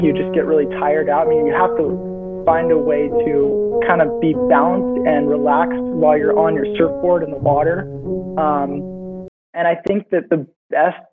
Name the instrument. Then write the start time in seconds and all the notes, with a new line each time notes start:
tuba
0.00 F#3
1.22 A#3
1.85 F#3
2.47 B3
3.11 A#3
3.42 G#3
3.71 A#3
4.33 B3
6.18 G#3
6.79 C#4
7.41 C#3
8.04 F#3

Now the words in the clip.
You just get really tired out. I mean, you have to find a way to kind of be balanced and relaxed while you're on your surfboard in the water. Um, and I think that the best